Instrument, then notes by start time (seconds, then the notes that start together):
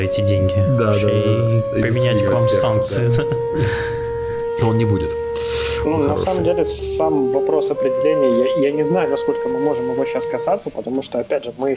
horn
0.00 C#5
1.93 C5
2.91 A#4
6.28 G#4
6.77 G4
7.74 C5
8.71 A#4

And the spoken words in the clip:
эти деньги. Да, да, И применять к вам санкции. Он не будет. Ну, на самом деле, сам вопрос определения, я, я не знаю, насколько мы можем его сейчас касаться, потому что, опять же, мы